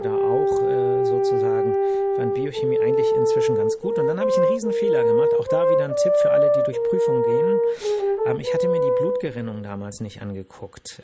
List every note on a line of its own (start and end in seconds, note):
0.00 2.52 G4
2.53 3.79 A4
3.82 4.17 A#4
4.17 4.59 C5
4.62 5.45 A#4
5.45 5.87 C5
5.88 6.72 D5
6.72 7.77 A#4
7.80 7.99 G#4
7.99 8.17 G4
8.17 8.38 A4
8.43 9.27 B4